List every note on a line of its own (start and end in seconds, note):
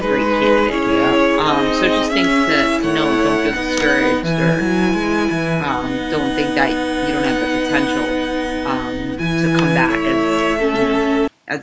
0.00 0.69 G#3
0.00 0.71 D#4
0.00 2.83 G#4
0.00 0.71 B4
0.69 1.40 C#4
0.69 1.40 E4
0.69 1.42 C#5
1.40 2.10 C4
1.40 2.10 D#4
1.40 2.09 D#5
2.09 2.80 C#4
2.09 2.45 C#4
2.09 2.80 E5
2.48 3.53 E4
2.80 3.51 A3
2.80 3.53 C#5
2.80 4.23 F#5
3.53 4.23 B3
3.53 4.24 D#4
3.53 9.88 B4
4.23 4.58 E3
4.23 5.64 E4
4.23 5.66 G#5
4.60 4.93 F#3
4.93 5.29 G#3
5.30 5.65 E3
5.64 9.17 B3
5.64 9.17 D#4
5.64 9.18 F#5
9.17 9.87 E3
9.17 10.58 E4
9.17 9.88 G#5
9.87 11.28 A3
9.87 10.58 C#5
9.87 11.28 E5
10.59 11.28 C#4
10.59 11.28 A4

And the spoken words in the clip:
great candidate. Yeah. Um, so just things to, to know. Don't feel discouraged or um, don't think that you don't have the potential um, to come back as you know as